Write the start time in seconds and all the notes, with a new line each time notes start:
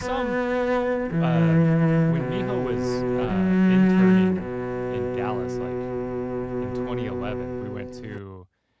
0.00 B3
1.11 E3
2.19 B2
3.28 F#3
4.38 B2